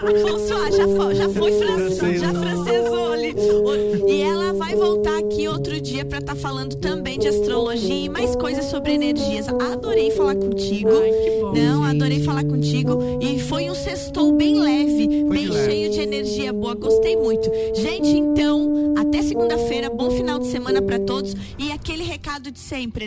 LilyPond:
\new Staff \with { instrumentName = "tuba" } { \time 4/4 \tempo 4 = 90 gis4 g4 gis8 fis8 f4 | ais4 gis4 g4 gis4~ | gis16 cis2 fis8 gis8 ais8 fis16~ | fis16 b8 cis'8 d'8 cis'8 b8 a8 g8.~ |
g16 a4 d2 b8.~ | b16 cis'4 d'2 gis8.~ | gis4~ gis16 a4.~ a16 d'4~ | d'4 ais4 b4 g4 | }